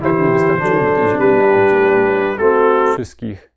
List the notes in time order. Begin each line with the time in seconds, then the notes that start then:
0.00 E3 E4 G4 C5
0.59 F#3 D4 A4
1.17 G3 G4 B4
2.37 A3 C4 F#4 A4